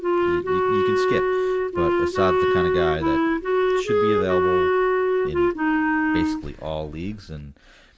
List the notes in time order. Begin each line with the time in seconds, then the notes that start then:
0.00 F4
0.43 F#4
1.72 F4
2.11 F#4
2.98 E4
3.41 F#4
3.84 G#4
4.25 F#4
5.31 F4
5.54 D#4